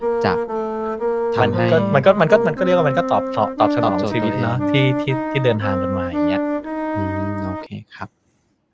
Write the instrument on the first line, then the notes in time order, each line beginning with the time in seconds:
bassoon
0.00 A#3
0.47 A3
0.99 A#3
1.52 F3
1.75 G3
2.02 G#3
2.26 A#3
2.55 C4
3.56 D4
4.09 D#4
4.58 D4
5.07 D#4
5.60 C4
6.11 D4
6.63 D#4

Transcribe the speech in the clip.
จะมันทำให้ก็มันก็มันก็มันก็เรียกว่ามันก็ตอบตอบตอบสนองตอบโจทย์ชีวิตตัวเองเนาะที่ที่ที่เดินทางกันมาอย่างเงี้ยอืมโอเคครับ